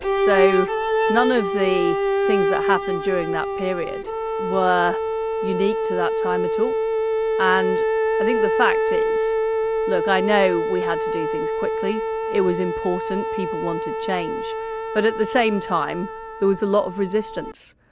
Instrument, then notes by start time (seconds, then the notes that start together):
violin
0.02 G4
0.67 A4
1.34 G4
4.04 A4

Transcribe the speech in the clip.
So none of the things that happened during that period were unique to that time at all. And I think the fact is, look, I know we had to do things quickly. It was important. People wanted change. But at the same time, there was a lot of resistance.